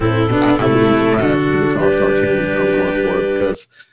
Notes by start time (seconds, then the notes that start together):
0.00 A2 C4 E4 A4
0.27 B2 B3 D4
0.58 C3 A3 E4
1.19 D3 D4 F#4
1.78 G3 G4 B4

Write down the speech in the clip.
I, I wouldn't be surprised if he makes an All Star teams. I'm going for it because